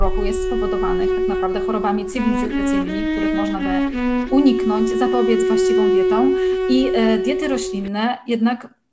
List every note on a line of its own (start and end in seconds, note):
0.04 2.14 F#4
2.14 2.50 B3
2.50 2.86 C#4
2.86 3.58 D#4
3.58 3.92 C#4
3.92 4.26 B3
4.26 7.83 F#4